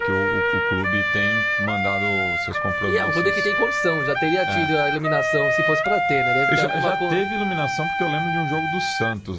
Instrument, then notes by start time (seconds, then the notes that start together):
trumpet
0.00 A#4
0.83 D5
1.67 F5
2.53 D5
4.14 G5
5.03 D#5
5.83 F5
6.68 G5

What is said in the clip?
que o, o, o, clube tem mandado seus compromissos. E é um clube que tem condição, já teria é. tido é. a iluminação se fosse para ter, né? Deve ter já, já teve iluminação porque eu lembro de um jogo do Santos